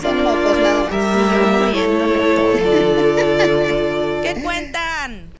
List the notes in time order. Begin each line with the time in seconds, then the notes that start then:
0.00 A#3 D4 F4 D5
0.87 G3 G4 A#4 E5
1.72 A3 E4 A4 C#5
2.62 D3 F4 D5